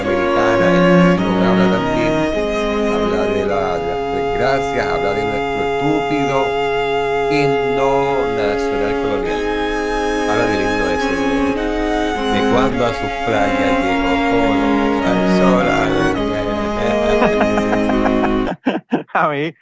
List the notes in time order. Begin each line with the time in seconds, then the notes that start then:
0.00 A#3 C#4 F4 C#5
0.59 F3
1.17 F#3 A#4 D#5
1.78 D#3
2.33 G#3 C4 G#4
3.47 C#3 C#4 F5
8.08 C#4
9.23 C4 D#4 G#5
10.99 C#4
11.55 D#4 F#5
12.14 G#3 C4
12.70 C#4 F5
13.31 C4
13.86 A#3 A#4
14.45 G#3
15.01 F#3 D#5
15.57 D#3 F#4 F5
15.89 F#5
16.14 G#3 G#4 D#5
16.77 A#3
17.30 G#2 C4
17.91 F#4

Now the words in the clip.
americana, el Pidón habla también, habla de, la, de las tres gracias, habla de nuestro estúpido himno nacional colonial. Habla del himno ese, de, de cuando a sus playas llegó Colón, al sol. a mí,